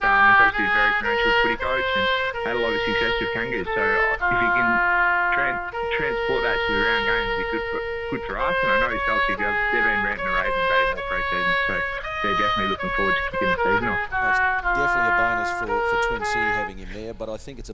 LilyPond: \new Staff \with { instrumentName = "oboe" } { \time 4/4 \tempo 4 = 115 g'4 gis'4 ais'4 c''4~ | c''8 ais'2~ ais'8 a'4 | f'2. ais'4~ | ais'1 |
c''4 cis''4 gis'4. cis''8 | c''4 cis''2 dis''4~ | dis''8 cis''4 c''8 ais'8 gis'8 fis'4 | f'2 ais'4 gis'4 | }